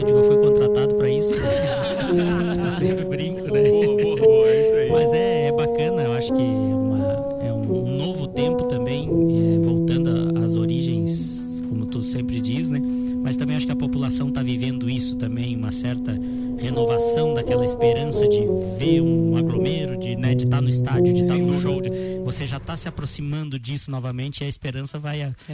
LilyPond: \new Staff \with { instrumentName = "tuba" } { \time 4/4 \tempo 4 = 86 gis2 cis'4 f4 | fis4 gis4 a4 ais4~ | ais4 c'4 cis'4 fis4 | b4 e2. |
b1~ | b1 | ais4 b8 ais8 gis8 fis8 e4 | fis4 b,4 f4 fis4 | }